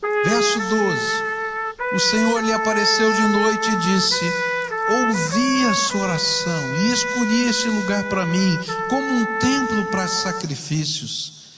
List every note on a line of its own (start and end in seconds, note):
0.03 0.58 G#4
0.58 1.76 A4
1.79 2.35 B4
2.35 4.10 A4
4.10 4.69 B4
4.70 5.13 A4
5.13 5.28 B4
5.30 5.89 C#5
5.90 8.67 B4
8.67 10.43 A4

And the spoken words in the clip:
verso 12: O Senhor lhe apareceu de noite e disse: ouvi a sua oração e escolhi este lugar para mim como um templo para sacrifícios.